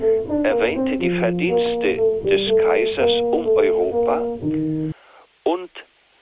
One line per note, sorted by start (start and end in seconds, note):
0.00 0.25 A3
0.29 0.49 D4
0.49 0.74 A#3
0.75 0.99 C4
0.99 1.48 F3
1.48 1.96 A#3
1.96 2.21 A3
2.23 2.47 G3
2.47 2.96 A3
2.98 3.44 A#3
3.44 3.91 A3
3.91 4.40 A#3
4.42 4.91 D#3